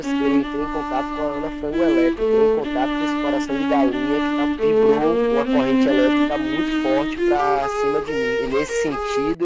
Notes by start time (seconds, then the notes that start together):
0.03 C#4
0.42 D4
1.72 E4
2.17 A3
2.64 D4
3.47 C#4
3.92 D4
4.58 A3
5.01 A#3
5.45 C4
5.88 D4
6.29 D#4
7.17 F4
7.37 G4
7.61 G#4
8.07 A#4
8.51 C5
8.68 A#4
8.91 G#4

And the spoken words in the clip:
eu entrei em contato com a Ana Frango Elétrica, entrei em contato com esse coração de galinha que tá, vibrou uma corrente elétrica muito forte pra cima de mim. E nesse sentido